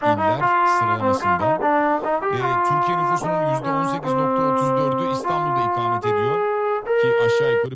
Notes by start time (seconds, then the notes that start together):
0.01 D4
0.17 D#4
0.40 F4
0.99 C4
1.20 F4
1.40 D#4
1.61 D4
2.04 D#4
2.21 G4
2.41 F4
3.23 D#4
3.62 C#4
4.03 C4
5.23 F4
6.02 G#4
6.86 A#4